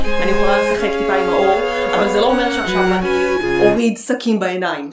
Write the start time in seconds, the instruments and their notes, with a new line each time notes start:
0.00 cello G#3, viola G#4, violin C5 G#5
0.77 cello C#4, violin C#5 F5
1.53 cello B3
2.26 cello A#3, viola C#4, violin F#5
2.66 cello F#3, viola F#4, violin B4
2.83 violin A#4
3.01 cello C#4, violin B4 G#5
3.41 cello C#3, viola F4, violin G#4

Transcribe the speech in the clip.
אני יכולה לשחק טיפה עם האור, נכון. אבל זה לא אומר שעכשיו אני אוריד סכין בעיניים.